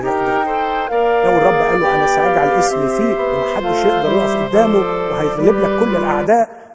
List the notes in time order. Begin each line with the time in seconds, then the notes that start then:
0.00 D#4 G4 A#4 G5
0.45 A4 C5
0.88 A#3 A#4 D5 F5
1.36 G#4
1.79 B3 G4 G5
2.25 F5
2.69 C4 C5 E5
3.16 B3
3.58 A3 F4 F5
4.03 G3 G4 E5
4.49 F3 A4 D5
5.37 G3 G4 B4
5.85 F4